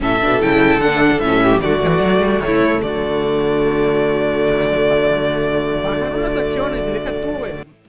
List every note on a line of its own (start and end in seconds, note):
0.00 0.21 A2
0.00 0.20 C#4
0.00 1.43 A4
0.00 0.41 E5
0.21 0.42 B2
0.21 0.40 D4
0.40 0.77 C#3
0.40 0.80 E4
0.40 0.80 G5
0.77 1.17 D3
0.77 1.22 D4
0.77 1.19 F#5
1.19 1.60 A2
1.19 1.62 C#4
1.19 1.59 E5
1.43 1.63 G4
1.61 1.82 D3
1.61 7.63 A3
1.61 2.43 F#4
1.61 2.40 D5
1.82 1.99 E3
1.99 2.19 F#3
2.20 2.40 G3
2.40 2.80 A3
2.40 2.81 C#5
2.46 2.83 E4
2.81 7.63 D3
2.81 7.63 F#4
2.81 7.63 D5